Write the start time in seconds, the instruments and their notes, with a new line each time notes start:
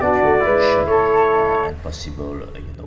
0.00 tuba B3, trombone D4, flute F#4, trumpet D5
0.23 tuba A3
0.39 tuba G#3, trombone E4, flute B4
0.85 tuba A3, flute A4, trumpet C#5